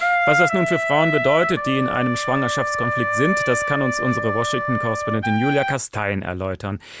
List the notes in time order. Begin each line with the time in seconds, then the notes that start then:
0.00 F5
0.50 E5
1.55 D5
5.22 G5